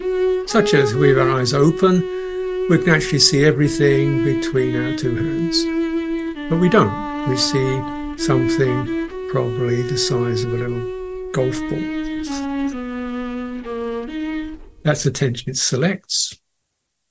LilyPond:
\new Staff \with { instrumentName = "viola" } { \time 4/4 \tempo 4 = 132 fis'4 gis'4 fis'8 f'8 fis'4~ | fis'1 | e'2 dis'4 e'4~ | e'2 d'2~ |
d'2 e'4 d'8 e'8 | fis'1~ | fis'4 dis'2 cis'4 | b2 ais4 dis'4 | }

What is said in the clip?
such as we have our eyes open, we can actually see everything between our two hands. But we don't. We see something probably the size of a little golf ball. That's attention. It selects.